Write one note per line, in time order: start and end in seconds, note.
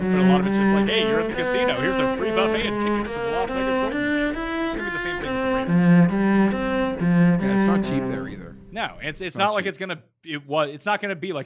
0.00 0.43 F#3
0.43 0.86 G3
0.86 1.30 A3
1.34 1.75 B3
1.75 2.18 C4
2.18 2.61 A3
2.62 3.05 G#3
3.05 3.48 A#3
3.48 3.92 C4
3.92 4.34 D4
4.34 4.77 E4
4.78 5.21 F4
5.23 5.67 C4
5.67 6.09 F3
6.09 6.51 G3
6.51 6.95 C4
7.00 7.39 F3
7.39 7.82 G3
7.82 8.26 C3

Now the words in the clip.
but a lot of it's just like, hey, you're at the casino. Here's a free buffet and tickets to the Las Vegas Golden Knights. It's going to be the same thing with the Raiders. Yeah, it's not cheap there either. No, it's it's, not not, like it's gonna it was it's not gonna be like